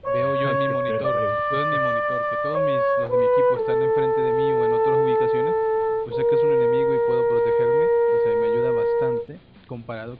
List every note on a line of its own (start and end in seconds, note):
0.03 1.03 C#5
1.03 2.54 D5
2.54 3.05 C#5
3.09 3.55 B4
3.55 6.10 A4
6.10 9.28 A#4